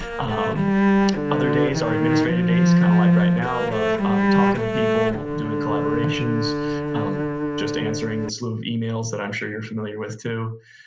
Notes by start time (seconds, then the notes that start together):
0.00 A#3
0.30 A3
0.56 G3
1.15 D3
1.73 D#3
2.28 F3
3.44 A#3
3.72 A3
3.98 G3
4.56 A3
5.14 D3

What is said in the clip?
Um, other days are administrative days, kind of like right now. Love um, talking to people, doing collaborations, um, just answering the slew of emails that I'm sure you're familiar with too.